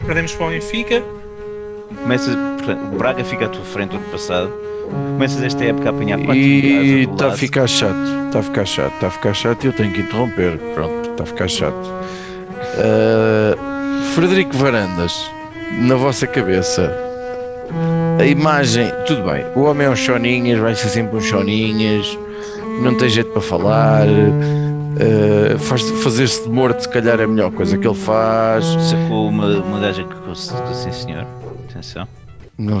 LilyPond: \new Staff \with { instrumentName = "double bass" } { \time 4/4 \tempo 4 = 61 gis2 cis'4 fis4 | gis4 cis2~ cis8. cis'16~ | cis'8. dis'4 e'4 ais4 fis16~ | fis8. b4 cis'4 dis'4 e'16~ |
e'8 b4. e4 b4 | c'4 b8 a8 gis4 a4 | d2 a4 b8 a8 | g8 fis8 e4 fis4 b,4 | }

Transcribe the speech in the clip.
perdemos para o Benfica. Começas, portanto, o Braga fica à tua frente ano passado, começas esta época a apanhar quatro E a está a lado. ficar chato, está a ficar chato, está a ficar chato e eu tenho que interromper. Pronto, está a ficar chato. Uh, Frederico Varandas, na vossa cabeça, a imagem, tudo bem, o homem é um choninhas, vai ser sempre um choninhas, não tem jeito para falar, uh, faz- fazer-se de morto, se calhar é a melhor coisa que ele faz. Sacou uma, uma gaja que, que sim senhor, atenção. Não